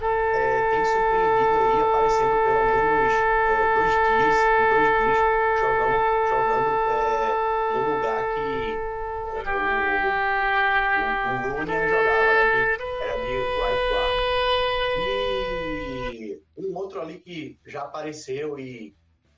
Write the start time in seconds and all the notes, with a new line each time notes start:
0.00 A4
9.44 G4
11.67 A4
12.79 B4